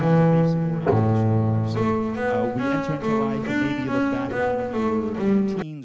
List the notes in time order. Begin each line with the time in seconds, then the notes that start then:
0.00 E3
0.90 A2
1.75 A3
2.15 B3
2.58 C#4
3.02 A3
3.46 D4
3.87 C#4
4.31 B3
4.73 A3
5.18 G3